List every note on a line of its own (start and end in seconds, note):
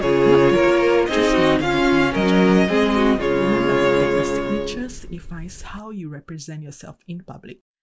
0.00 0.54 C#3
0.00 1.09 F4
0.00 0.52 G#4
0.00 1.05 C#5
0.52 1.07 A#3
0.52 1.06 A#4
1.05 1.60 C4
1.05 1.62 D#4
1.05 1.33 G#4
1.05 1.58 D#5
1.33 1.59 F#4
1.60 2.13 C#4
1.60 2.68 C#4
1.60 2.12 F4
1.60 2.13 F5
2.12 2.68 F#3
2.12 2.65 A#4
2.12 3.20 D#5
2.68 3.17 G#3
2.68 3.18 C4
2.68 2.95 G#4
2.95 3.18 F#4
3.17 4.77 C#3
3.17 4.77 G#3
3.17 4.77 F4
3.17 4.79 C#5